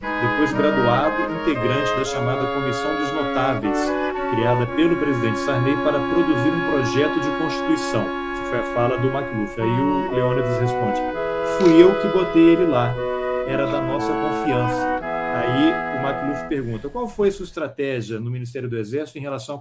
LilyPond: <<
  \new Staff \with { instrumentName = "flute" } { \time 4/4 \tempo 4 = 116 b'4 dis''4 c''8 cis''8 dis''4 | f''2. fis''8 gis''8 | a''4 gis''2.~ | gis''1~ |
gis''2~ gis''8 ais''4 dis''8 | e''8 fis''4 e''2~ e''8~ | e''4 dis''4 e''4 fis''4~ | fis''4 e''2. | }
  \new Staff \with { instrumentName = "oboe" } { \time 4/4 gis'4 ais'4 gis'8 ais'8 c''4 | cis''2. a'8 b'8 | cis''1~ | cis''1~ |
cis''2.~ cis''8 b'8~ | b'1~ | b'2. cis''4 | b'8 fis'8 gis'2. | }
  \new Staff \with { instrumentName = "clarinet" } { \time 4/4 dis'2. gis'4~ | gis'2. fis'4~ | fis'4 f'2.~ | f'1~ |
f'2~ f'8 fis'4.~ | fis'4 dis'8 gis'2~ gis'8~ | gis'4 fis'4 e'2 | dis'4 b2. | }
  \new Staff \with { instrumentName = "bassoon" } { \time 4/4 gis4 g4 gis4 gis,4 | cis2 cis'4 d'4 | cis'8 b8 cis'2.~ | cis'1~ |
cis'2~ cis'8 fis4 b8~ | b8 b,4 e2~ e8~ | e4 b4 gis4 a4 | b4 e2. | }
>>